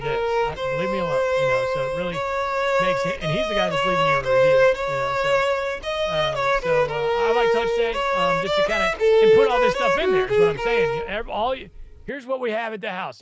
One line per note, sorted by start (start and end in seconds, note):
0.00 0.53 A#4
0.56 2.12 C5
2.12 3.17 C#5
3.21 3.70 D#5
3.70 4.23 C#5
4.24 4.74 C5
4.74 5.80 C#5
5.83 6.35 D#5
6.35 6.61 C#5
6.62 6.88 B4
6.88 7.92 A#4
7.92 8.45 C#5
8.45 8.69 D5
8.69 8.95 E5
8.99 9.50 A4
9.50 9.74 B4
9.74 10.00 C#5
10.01 10.27 F#4
10.28 10.55 G#4
10.56 11.09 A#4